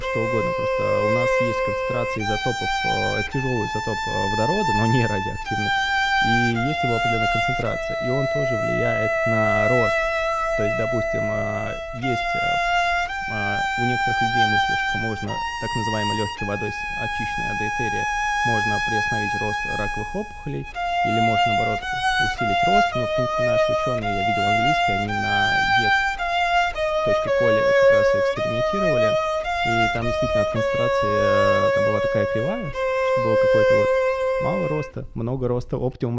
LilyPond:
\new Staff \with { instrumentName = "violin" } { \time 4/4 \tempo 4 = 55 c''2 g''4 a''4~ | a''4 g''4 f''4 e''4~ | e''2. f''4 | g''2 ais''4 gis''4~ |
gis''2. f''4 | fis''8 f''8 dis''4 f''4 g''4 | f''8 dis''8 cis''4 dis''4 f''8 dis''8 | cis''2 c''2 | }